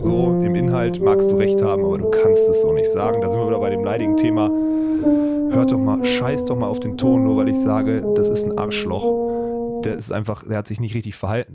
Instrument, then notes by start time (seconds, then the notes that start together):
tuba
0.02 F3
0.99 G3
2.00 A3
3.01 A#3
3.98 D#4
5.02 D4
5.50 C4
5.98 B3
7.01 C4
8.00 G#3
9.00 A#3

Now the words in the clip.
So, im Inhalt magst du recht haben, aber du kannst es so nicht sagen. Da sind wir wieder bei dem leidigen Thema. Hört doch mal, scheiß doch mal auf den Ton, nur weil ich sage, das ist ein Arschloch der ist einfach, der hat sich nicht richtig verhalten.